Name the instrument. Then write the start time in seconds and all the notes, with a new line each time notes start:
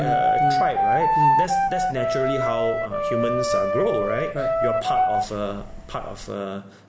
flute
0.00 F#5
0.74 G5
0.98 A5
1.47 G5
1.68 F#5
1.93 E5
2.90 D5
4.34 E5
4.80 F#5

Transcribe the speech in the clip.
A, a tribe, right? That's that's naturally how uh, humans uh, grow, right? Right. You're part of a part of a,